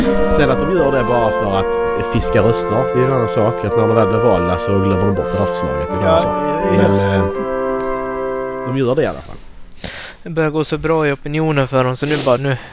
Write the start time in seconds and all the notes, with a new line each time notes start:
0.00 G3 A#3 A#4 D#5
0.39 C#5
0.73 A3 F4 C5
1.46 A#3 A#4 C#5
2.19 F3 A4 C5
3.66 A#3 A#4 D5
5.13 F3 A4 C5
5.86 F#3 D4 D5
6.59 G3 G4 B4
7.33 C3 E4 C5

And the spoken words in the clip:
Sen att de gör det bara för att fiska röster, det är en annan sak. Att när de väl blir valda så glömmer de bort det här förslaget. Det är en annan sak. ja, ja. Men eh, de gör det i alla fall. Det börjar gå så bra i opinionen för dem så nu bara nu,